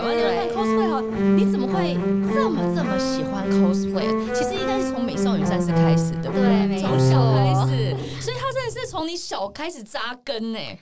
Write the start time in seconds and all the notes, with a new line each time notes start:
0.00 A#3
0.56 A3
1.14 G3
1.71 F3
1.99 G3
2.29 A3
2.55 F3
2.85 C4
3.42 G3
4.00 A3
4.27 B3
4.57 C4
5.14 G3
5.44 F3
5.70 E3
6.31 G3
6.86 C3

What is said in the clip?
完了，聊聊看 cosplay 哈，你怎么会这么这么喜欢 cosplay？其实应该是从美少女战士开始，对不对？对，从小开始，所以它真的是从你小开始扎根呢。